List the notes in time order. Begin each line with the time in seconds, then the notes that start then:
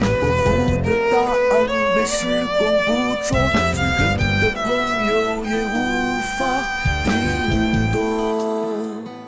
0.00 B4
0.84 A#4
1.27 B4
1.67 C#5
2.09 D5
3.33 E5
3.76 F5
4.18 G5
4.55 E5
5.44 G5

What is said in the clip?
模糊的答案被时光捕捉，最人的朋友也无法定夺。